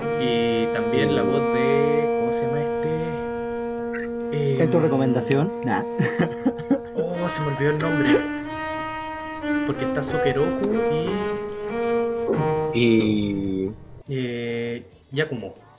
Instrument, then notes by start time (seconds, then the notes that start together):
double bass
0.00 A#3
7.14 D#4
7.81 D4
8.45 D#4
9.42 D4
9.75 C4
10.11 B3
10.37 C4
10.73 A#3
11.09 G#3
11.70 A#3
12.36 D#3